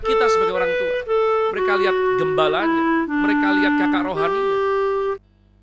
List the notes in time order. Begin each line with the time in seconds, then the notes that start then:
0.02 A4
0.53 B4
1.06 A4
1.54 F#4
2.58 E4
3.07 D4
4.14 G4